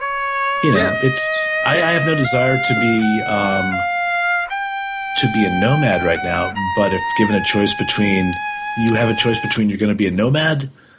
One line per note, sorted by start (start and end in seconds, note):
0.00 0.74 C#5
0.74 2.24 D#5
2.24 2.99 F5
3.00 3.72 F#5
3.72 4.47 F5
4.49 6.15 G5
6.15 6.52 F#5
6.55 7.29 A#5
7.29 9.54 G#5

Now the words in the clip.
you know, Yeah. it's. I, I have no desire to be. Um, to be a nomad right now, but if given a choice between you have a choice between you're going to be a nomad